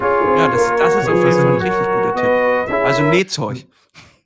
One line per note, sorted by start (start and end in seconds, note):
0.00 0.25 C#4
0.00 0.80 F4
0.00 0.51 G#4
0.00 2.15 C#5
0.26 0.52 C4
0.51 1.09 A#3
0.51 1.05 A#4
0.80 1.06 F#4
1.06 1.60 F3
1.06 1.59 G#4
1.06 1.61 B4
1.59 2.13 F#3
1.59 2.66 F#4
1.59 2.15 A#4
2.13 2.67 B3
2.13 2.68 B4
2.13 2.66 D#5
2.66 3.19 C#4
2.66 3.19 E4
2.66 2.95 G#4
2.66 3.19 E5
2.95 3.19 A#4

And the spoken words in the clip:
Ja, das, das ist So, auf das jeden Fall ein richtig guter Tipp. Also Nähzeug.